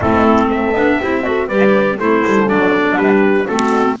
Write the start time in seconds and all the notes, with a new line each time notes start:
0.01 A3 C4 E4 A4
0.47 A4 E5
0.74 B3 D4
0.98 C4 E4 G4
1.22 F#4 A4
1.47 G3 G4 B4 D5
1.98 A3 E4 A4 C5
2.26 G3
2.46 F#3 D4 D5
2.96 G3 G4 B4
3.47 A3 C4 F#4 A4